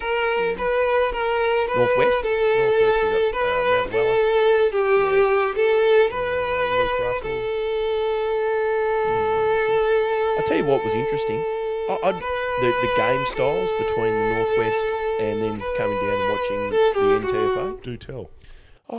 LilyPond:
\new Staff \with { instrumentName = "violin" } { \time 4/4 \tempo 4 = 108 ais'4 b'4 ais'4 b'4 | a'2 b'4 a'4~ | a'8 g'4. a'4 b'4~ | b'4 a'2.~ |
a'1~ | a'2 b'2 | a'1 | b'2 a'8 g'8 fis'4 | }